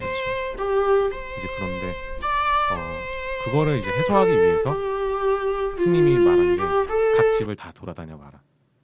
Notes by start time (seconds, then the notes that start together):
0.01 C5
0.58 G4
1.11 C5
2.22 D5
2.75 C5
3.83 B4
4.11 A4
4.68 G4
5.77 F4
6.58 G4
6.88 A4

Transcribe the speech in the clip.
그렇죠. 이제 그런데 어 그거를 이제 해소하기 위해서 스님이 말한 게 각 집을 다 돌아다녀 봐라.